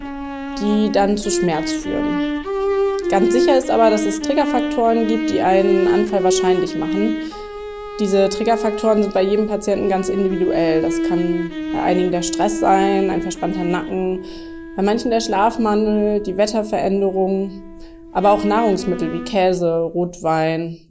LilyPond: \new Staff \with { instrumentName = "viola" } { \time 4/4 \tempo 4 = 99 cis'2 f'8 dis'8 d'4 | g'4 f'4 dis'4 d'4 | dis'4 f'4 fis'4 dis'4 | gis'1 |
fis'4 e'2 dis'4 | e'2 dis'4 e'4~ | e'1~ | e'2 dis'4 b4 | }